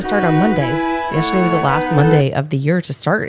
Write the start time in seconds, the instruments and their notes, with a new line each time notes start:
0.00 cello D#4, clarinet F#4, viola B4, flute F#5
0.56 clarinet E4, cello E4, flute G#5
1.12 cello A3, viola C#5, flute F#5
1.65 cello B3, clarinet D#4, viola B4
1.93 viola A4